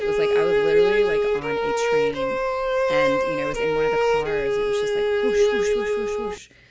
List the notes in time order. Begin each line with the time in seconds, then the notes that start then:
0.00 G#4
1.41 A#4
2.14 C5
3.54 A#4
4.24 G#4